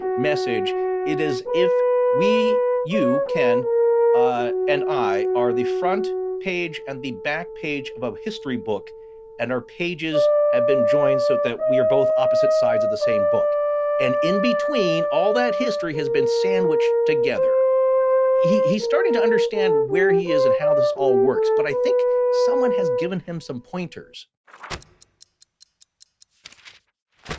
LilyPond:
\new Staff \with { instrumentName = "horn" } { \time 4/4 \tempo 4 = 83 fis'2 b'2 | cis''8 b'8 ais'4 fis'2~ | fis'4 a'2.~ | a'2 d''2 |
dis''2 d''2~ | d''2 ais'2 | c''2 ais'4 a'8 g'8 | c''8 d''8 g'8 a'8 b'2 | }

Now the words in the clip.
message it is if we, you, Ken, uh, and I are the front page and the back page of a history book, and our pages have been joined so that we are both opposite sides of the same book. And in between, all that history has been sandwiched together. He, he's starting to understand where he is and how this all works, but I think someone has given him some pointers.